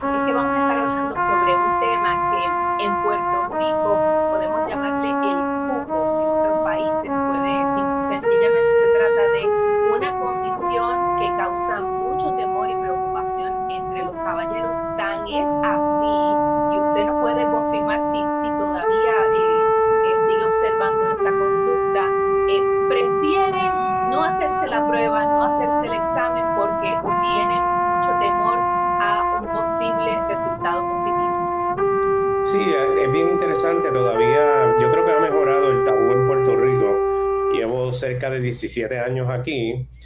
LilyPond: \new Staff \with { instrumentName = "trombone" } { \time 4/4 \tempo 4 = 51 cis'4 f'2 dis'4 | cis'4 dis'4 cis'4 ais'4 | gis'8 fis'8 f'4 fis'2 | e'4 d'2. |
a'2 g'2 | fis'4 d'4 e'4 f'4~ | f'4 e'4 f'4 g'4~ | g'4 a'4 g'2 | }